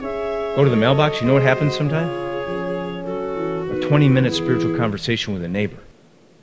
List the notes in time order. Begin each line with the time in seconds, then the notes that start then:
0.00 C#4 G#4 C#5 E5
0.61 F#3 A4 D#5
1.23 G#3 G#4 C5
1.53 F#4
1.82 C#3 F4 G#4 C#5
2.45 F3 C#4
3.04 F#3 F#4 A4
3.35 E3
3.66 D#3 B3 B4
4.27 E3 E4 G#4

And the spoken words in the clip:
go to the mailbox, you know what happens sometimes? A 20 minute spiritual conversation with a neighbor.